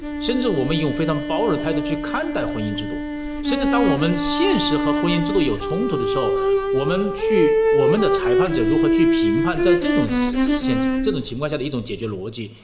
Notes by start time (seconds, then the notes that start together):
0.00 D4
3.45 C#4
3.98 D4
5.59 G4
7.18 A4
7.96 G4
8.20 F#4
8.48 E4
9.56 F4
9.81 D4
10.08 B3
10.34 C4
10.47 D4
10.60 C4